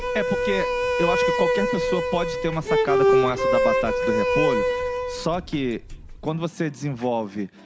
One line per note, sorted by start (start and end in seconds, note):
0.00 2.62 B4
2.66 2.87 A4
2.87 3.34 G4
3.37 3.84 C5
3.84 5.27 B4